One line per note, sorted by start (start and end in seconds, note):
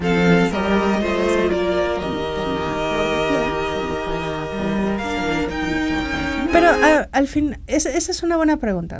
0.00 0.48 F3
0.00 0.52 C4
0.00 0.50 A4
0.00 0.51 F5
0.50 1.00 G3
0.50 1.01 G4
0.50 1.00 A#4
0.50 1.50 D#5
1.00 1.50 A3
1.00 2.00 F4
1.00 1.50 C5
1.50 2.00 A#3
1.50 6.50 A#4
1.50 1.99 D5
1.99 4.50 D#3
1.99 5.00 G4
1.99 4.97 D#5
4.51 4.99 G3
4.97 5.49 A#3
4.97 5.51 D4
4.97 5.47 F5
5.49 5.99 D#4
5.49 6.97 D#4
5.49 6.47 G5
6.01 6.47 C#4
6.47 6.97 C4
6.47 6.97 G#4
6.47 6.97 G#5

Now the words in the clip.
Entonces seguramente no las hemos vivido tan, tan a flor de piel como para poder seguir dejando todo para el final. Pero al fin, esa es una buena pregunta.